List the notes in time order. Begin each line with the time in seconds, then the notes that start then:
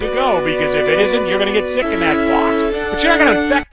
0.00 B3 F#4 B4 D5
1.80 C#4 E4 A4 E5
2.71 D4 F#5